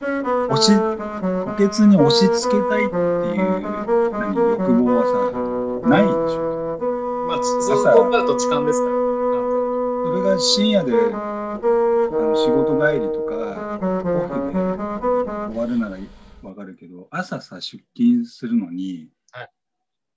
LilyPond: \new Staff \with { instrumentName = "bassoon" } { \time 4/4 \tempo 4 = 124 cis'8 b8 a4 gis8 fis8 gis4 | ais4 b4 f4 fis8 gis8 | ais8 gis8 ais8 fis8 b4 b,4 | e2 b2~ |
b1~ | b2~ b8 ais8 gis4 | ais4 dis2. | gis8 fis8 f8 cis8 fis8 gis8 b8 gis8 | }